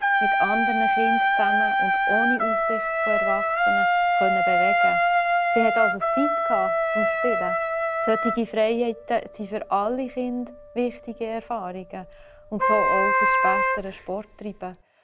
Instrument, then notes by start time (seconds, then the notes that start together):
trumpet
0.00 G5
2.39 E5
3.56 F5
6.00 E5
8.39 D5
12.59 C5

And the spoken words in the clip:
mit anderen Kindern zusammen und ohne Aussicht von Erwachsenen können bewegen. Sie hat also Zeit zum Spielen. Solche Freiheiten sind für alle Kinder wichtige Erfahrungen und so auch für das spätere Sporttreiben.